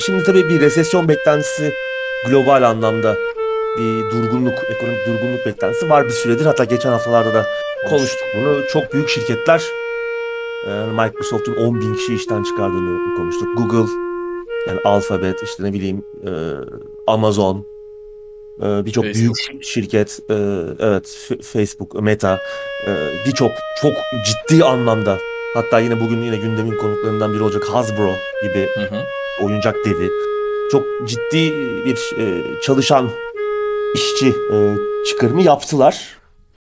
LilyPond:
\new Staff \with { instrumentName = "clarinet" } { \time 4/4 \tempo 4 = 54 ais'4 c''4. ais'8 a'4 | c''4 ais'4 d''4 c''4 | ais'2 gis'8 fis'8 f'4~ | f'4 ais'4 gis'2~ |
gis'1 | cis''4 dis''4 ais'2 | gis'4 cis''8 c''8 cis''8 dis''16 gis'4~ gis'16 | ais'2 gis'2 | }